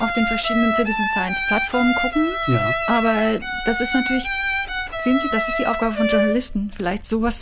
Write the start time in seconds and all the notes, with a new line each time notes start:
0.00 F5
0.43 E5
0.85 A5
1.26 G5
1.72 F5
2.12 E5
3.41 F#5
4.24 G5
4.67 F#5
4.91 E5
5.95 D5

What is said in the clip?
auf den verschiedenen Citizen Science Plattformen gucken. Ja. Aber das ist natürlich Sehen Sie, das ist die Aufgabe von Journalisten, vielleicht sowas